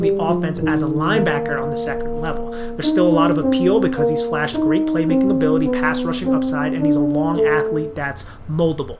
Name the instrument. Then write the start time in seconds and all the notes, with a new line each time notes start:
tuba
0.00 G3
0.27 F3
0.58 D#3
1.13 A#3
2.83 D#4
3.11 D4
3.41 C4
3.96 A#3
4.53 D#4
5.08 C4
5.64 B3
6.25 C4
6.79 D4
7.35 A3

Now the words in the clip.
the offense as a linebacker on the second level. There's still a lot of appeal because he's flashed great playmaking ability, pass rushing upside, and he's a long athlete that's moldable.